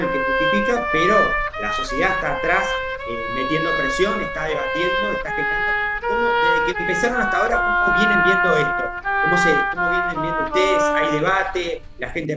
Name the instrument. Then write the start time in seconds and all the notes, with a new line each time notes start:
oboe
0.00 C5
0.75 D5
1.52 D#5
1.88 C#5
2.24 C5
2.98 C#5
4.49 C5
5.26 G#4
6.02 A#4
6.73 G#4
7.12 F#4
7.51 F4
9.03 G4
9.75 F4
10.14 D#4
10.50 D4